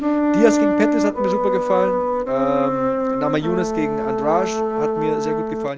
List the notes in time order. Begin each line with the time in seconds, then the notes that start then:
0.00 D4
1.14 B3
2.24 C4
3.42 A3